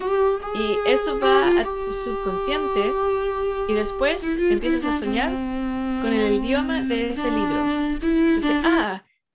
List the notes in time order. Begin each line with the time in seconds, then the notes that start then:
0.00 G4
0.41 G#4
1.22 G4
1.42 F4
1.63 G4
4.22 E4
4.38 F4
4.64 E4
4.82 D4
5.03 C4
7.16 D4
8.02 E4
8.42 D4
8.63 E4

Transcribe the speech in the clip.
Y eso va a tu subconsciente y después empiezas a soñar con el idioma de ese libro. Entonces, ah,